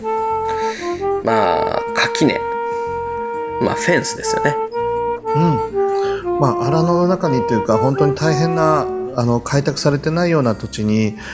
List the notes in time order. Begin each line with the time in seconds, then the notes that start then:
0.00 A4
0.76 F4
0.97 G4
1.25 A4
1.71 A#4
4.20 A4
4.70 A#4
5.22 A4
5.70 G4
6.19 F4
7.21 A#4
7.67 A4
7.91 G4
8.18 F#4